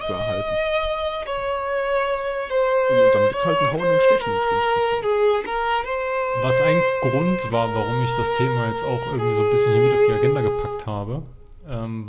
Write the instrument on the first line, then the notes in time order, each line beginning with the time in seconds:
violin
0.00 D#5
1.26 C#5
2.49 C5
3.33 C#5
3.78 C5
4.20 A#4
5.02 G#4
5.45 A#4
5.84 C5
7.53 A#4
9.17 G#4